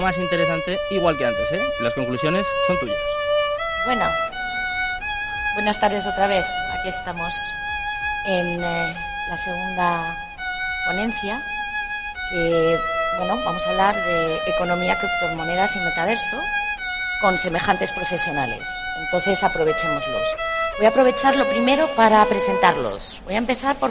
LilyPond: \new Staff \with { instrumentName = "violin" } { \time 4/4 \tempo 4 = 84 cis''4 d''2 cis''4 | d''4 e''4 fis''4 gis''4 | fis''2 gis''2 | fis''8 gis''2 fis''4 gis''8~ |
gis''4 fis''8 e''4 dis''4 e''8 | dis''8 f''4 fis''4 gis''4 fis''8~ | fis''8 gis''4. fis''4. e''8 | dis''8 e''8 cis''2 b'4 | }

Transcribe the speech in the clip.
más interesante, igual que antes. ¿eh? Las conclusiones son tuyas. Bueno, buenas tardes otra vez. Aquí estamos en eh, la segunda ponencia que, bueno, vamos a hablar de economía, criptomonedas y metaverso con semejantes profesionales. Entonces, aprovechémoslos. Voy a aprovechar lo primero para presentarlos. Voy a empezar por